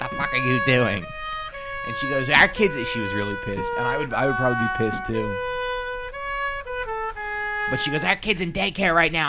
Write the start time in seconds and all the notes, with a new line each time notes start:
0.00 C#5
1.00 D#5
1.52 C#5
2.55 B4
3.55 A#4
4.09 F#4
5.12 B4
6.12 C#5
6.65 B4
6.86 A4
7.15 G#4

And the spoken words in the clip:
the fuck are you doing?" And she goes, "Our kids." She was really pissed, and I would. I would probably be pissed too. But she goes, "Our kid's in daycare right now,